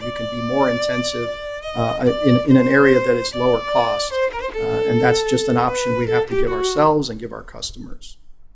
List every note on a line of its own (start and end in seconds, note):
0.00 1.62 D5
1.62 2.03 D#5
2.06 2.48 D5
2.48 3.31 C5
3.32 4.10 D5
4.10 4.31 C5
4.32 4.41 A#4
4.41 4.51 C5
4.53 5.66 A4
5.66 6.06 B4
6.06 6.27 A4
6.30 6.47 G4
6.47 6.88 F#4